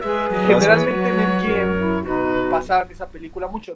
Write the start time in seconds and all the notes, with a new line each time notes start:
0.00 G#3 G#4 B4 E5
0.30 F#3 D#5
0.59 E3 C#5
0.88 F#3 F#4
1.44 F#2 A#4
1.77 E4
2.02 B2 D#4 F#4 B4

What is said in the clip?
y generalmente en MGM pasaban esa película mucho.